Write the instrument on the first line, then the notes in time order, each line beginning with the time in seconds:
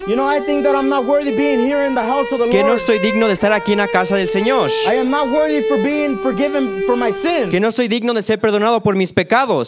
violin
0.00 G4
1.26 A4
1.68 A#4
2.52 C5
3.39 A#4
4.22 A4
5.07 A#4
5.48 A4
5.92 G4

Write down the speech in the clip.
Que no Lord. estoy digno de estar aquí en la casa del Señor. I am not worthy for being forgiven for my sins. Que no soy digno de ser perdonado por mis pecados.